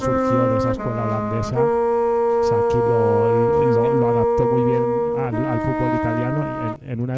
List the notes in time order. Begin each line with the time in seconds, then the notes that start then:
0.00 C4
0.77 G#3
1.54 A#3
5.30 D#4